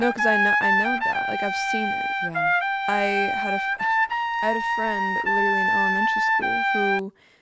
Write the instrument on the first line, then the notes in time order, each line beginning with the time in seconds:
trumpet
0.00 G5
0.17 G#5
0.61 A5
0.84 G5
1.00 A5
1.14 G5
2.34 F5
2.61 G5
3.78 A5
4.09 A#5
5.25 A5
6.42 G5